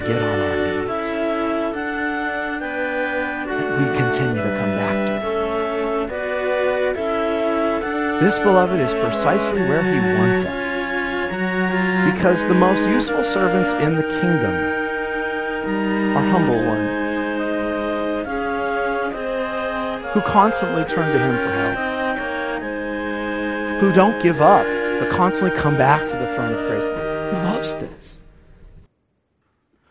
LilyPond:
<<
  \new Staff \with { instrumentName = "clarinet" } { \time 4/4 \tempo 4 = 69 d''4 e''4 fis''4 g''4 | fis''4 e''2 d''4 | e''4 fis''4 e''4 a''4 | gis''4 ais''4 gis''4 f''4 |
g''2 ais''4 gis''4 | dis''4 f''4 dis''4 f''4 | g''2 gis''2~ | gis''4 g''4 f''8 dis''4. | }
  \new Staff \with { instrumentName = "clarinet" } { \time 4/4 a'2. b'4 | fis'4 b'4 a'4 b'4 | a'2~ a'8 b'8 cis''4~ | cis''2 b'4 ais'4~ |
ais'2. c''4~ | c''4 gis'4 c''4 cis''8 c''8 | ais'4 dis''8 cis''8 c''2 | ais'1 | }
  \new Staff \with { instrumentName = "cello" } { \time 4/4 fis'4 e'4 d'2~ | d'2 cis'4 fis'4 | e'4 d'4 cis'4 fis'4 | f'4 fis'8 f'8 dis'4 d'4 |
dis'1~ | dis'4 cis'4 gis'2 | g'8 f'8 dis'2. | f'4 dis'4 d'4 g'4 | }
  \new Staff \with { instrumentName = "cello" } { \time 4/4 d'4 cis'4 d'4 b4 | a4 g4 a4 b4 | cis'4 d'4 a8 gis8 fis4 | cis'4 fis4 gis4 ais4 |
dis'2 g4 gis4~ | gis4 cis'4 c'4 ais4 | dis'8 cis'8 c'8 ais8 gis2 | d'4 dis'4 ais4 dis4 | }
>>